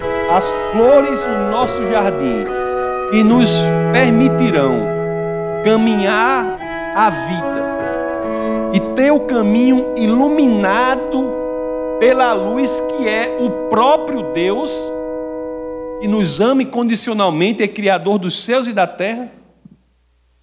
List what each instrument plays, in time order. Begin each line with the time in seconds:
0.00 double bass E4, horn G#4 B4, flute E5
0.42 double bass D#4
0.85 double bass C#4, horn C#5
1.20 double bass B3
1.64 double bass A#3, horn F#4
2.47 double bass B3, horn B4, flute D#5
3.27 double bass E3, horn G#4, flute E5
5.74 double bass D#4, horn F#4, flute F#5
6.57 horn E4, double bass E4, flute G#5
6.98 double bass D#4
7.38 double bass C#4, horn C#5
7.81 double bass B3
8.21 double bass A3, flute F#5
9.03 double bass B3, horn D#4 B4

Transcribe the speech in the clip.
as flores no nosso jardim que nos permitirão caminhar a vida e ter o caminho iluminado pela luz que é o próprio Deus, que nos ama incondicionalmente, é Criador dos céus e da terra?